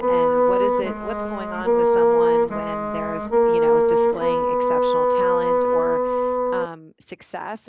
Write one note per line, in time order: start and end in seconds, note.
0.00 0.83 B3
0.83 1.64 G#3
1.64 2.47 A#3
2.49 3.30 G#3
3.30 4.13 A#3
4.18 6.66 B3